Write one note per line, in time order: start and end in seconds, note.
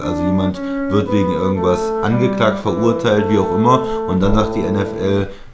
0.00 0.52 D4
0.52 1.05 C#4
1.05 1.54 B3
1.54 2.07 A3
2.09 2.62 G3
2.62 3.14 E3
3.14 4.19 A3
4.19 5.22 A2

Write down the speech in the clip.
Also jemand wird wegen irgendwas angeklagt, verurteilt, wie auch immer, und dann sagt die NFL,